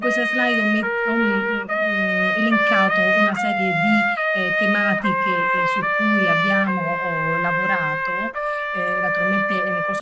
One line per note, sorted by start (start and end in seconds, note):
0.01 0.82 D#5
0.82 1.66 A#4
1.68 2.50 D#5
2.50 2.89 D5
2.89 3.31 D#5
3.36 4.16 F5
4.16 5.00 D#5
5.03 5.82 C5
5.82 6.65 D5
6.67 8.33 C5
8.34 10.00 D5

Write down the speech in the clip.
questa slide ho, met- ho um, elencato una serie di eh, tematiche eh, su cui abbiamo lavorato. Eh, naturalmente nel corso